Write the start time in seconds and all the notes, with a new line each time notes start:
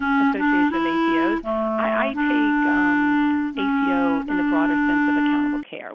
0.00 C#4
0.37 D4
0.70 E4
1.42 A3
2.13 D4
3.53 C#4
4.25 D4